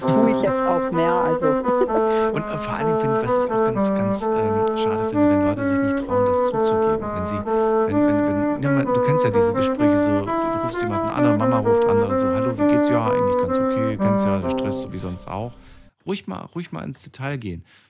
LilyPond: \new Staff \with { instrumentName = "bassoon" } { \time 4/4 \tempo 4 = 129 c4 c'4 b4 c'8 b8 | a4 gis4 a4 b8 a8 | g4 a2 d'4 | cis'4 b4 a4 gis4 |
a4 d'4. cis'8 b4 | ais8 c'8 d'4 e'4 f'8 e'8 | d'8 c'8 ais4 c'4 d'4 | b4 c'4 g4 c4 | }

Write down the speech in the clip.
Tue ich jetzt auch mehr. Also. Und äh, vor allem finde ich, was ich auch ganz, ganz ähm, schade finde, wenn Leute sich nicht trauen, das zuzugeben. Wenn sie, wenn, wenn, wenn, du kennst ja diese Gespräche so, du, du, rufst jemanden an, oder Mama ruft an oder so, hallo, wie geht's? Ja, eigentlich ganz okay, kennst ja, der Stress so wie sonst auch. Ruhig mal, ruhig mal ins Detail gehen.